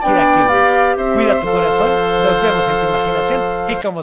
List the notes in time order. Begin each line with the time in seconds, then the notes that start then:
0.00 B3 D4 D5 G5
0.48 G4 F5
0.96 C4 C5 E5
1.42 F3 A4 F5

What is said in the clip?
quiere aquí el lunes. Cuida tu corazón, nos vemos en tu imaginación y como